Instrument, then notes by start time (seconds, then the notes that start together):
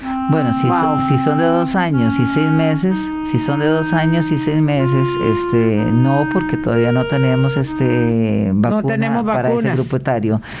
clarinet
0.00 C4
1.89 C#4
2.87 D#4
4.76 F4
5.73 D#4
6.69 A#4
7.63 D#4